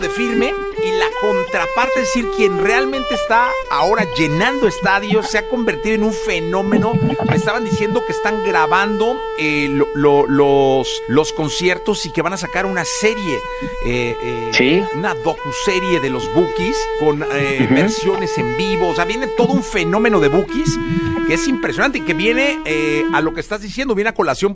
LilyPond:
\new Staff \with { instrumentName = "violin" } { \time 4/4 \tempo 4 = 82 g'4 a'8 b'8 c''4 g'4 | d''8 c''8 b'2 a'4~ | a'1~ | a'1~ |
a'4 b'2 a'4~ | a'4 b'4 a'4. gis'8 | a'2. gis'4 | e'2 dis'4 e'4 | }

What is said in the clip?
de firme y la contraparte, es decir, quien realmente está ahora llenando estadios, se ha convertido en un fenómeno. Me estaban diciendo que están grabando eh, lo- lo- los, los conciertos y que van a sacar una serie, eh, eh, Sí. una docuserie de los Bookies con eh, versiones en vivo. O sea, viene todo un fenómeno de Bookies que es impresionante y que viene a lo que estás diciendo, viene a colación